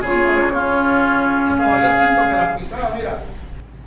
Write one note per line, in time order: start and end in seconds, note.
0.00 2.59 C#3
0.00 0.53 F4
0.00 0.52 G#4
0.00 1.56 C#5
0.53 2.60 C#4
0.53 1.57 F4
1.56 2.60 G#4
1.56 2.60 F5